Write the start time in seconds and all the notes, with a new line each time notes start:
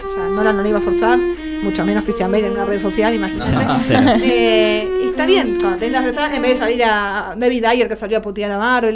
0.00 G4
0.67 F4
1.37 D#4
2.06 A#3
2.72 D#4
3.42 C4
4.12 F4
4.80 F#4
5.13 C4
5.44 F4
5.79 D#4
6.12 D4